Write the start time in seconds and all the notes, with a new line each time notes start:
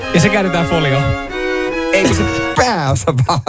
0.00 C4 G#4 D#5 G#5
0.41 C#4 C#5 F5
1.29 D#4 F#4 B4 F#5
1.71 E4 G#5
2.12 A#3 C#5 F#5